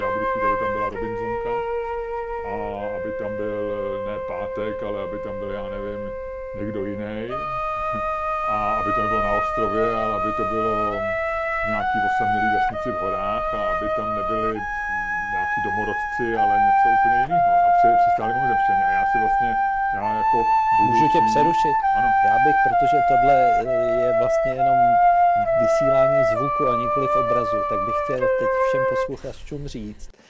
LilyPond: \new Staff \with { instrumentName = "flute" } { \time 4/4 \tempo 4 = 66 c''4 ais'2 c''4~ | c''1 | dis''1 | e''4 fis''4 dis''2 |
gis''2 g''4 f''4 | g''2 a''2 | g''4 f''4 e''4 f''4 | e''4 d''2 c''4 | }